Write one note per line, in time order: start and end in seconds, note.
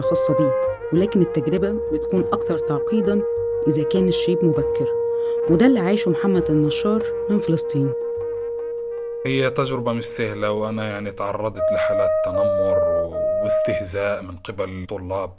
0.00 0.77 C5
0.80 11.56 A#4
11.56 12.33 D#5
12.33 13.10 D5
13.12 13.88 D#5